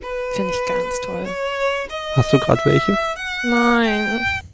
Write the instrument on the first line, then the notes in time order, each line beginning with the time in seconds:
violin
0.02 B4
1.24 C#5
1.89 D#5
2.54 E5
3.16 F#5
3.83 G5